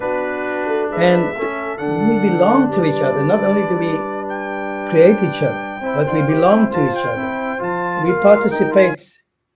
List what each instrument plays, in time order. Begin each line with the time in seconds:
0.00 tuba B3, trombone D4, horn F#4, trumpet B4
0.66 tuba A3
0.89 tuba G#3, horn B4, trumpet E5
1.35 tuba A3, trombone C#4, horn A4
1.77 tuba D3, trombone D4, trumpet F#5
2.67 tuba G3, horn B4, trumpet D5
4.28 trumpet G5
5.80 tuba C4, trombone E4, horn C5
6.06 tuba D4, trombone F4
6.28 tuba E4, trombone G4
6.49 tuba C4, trombone E4
6.70 trombone F4, tuba F4, trumpet A5
6.95 trumpet G5
7.14 tuba C4, trombone E4
7.58 tuba F3, trombone F4, trumpet A5
8.06 tuba A#3, horn A#4, trumpet F5
8.50 trombone D#4, tuba D#4, trumpet G5
8.71 trombone F4, trumpet G#5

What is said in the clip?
And we belong to each other. Not only do we create each other, but we belong to each other. We participate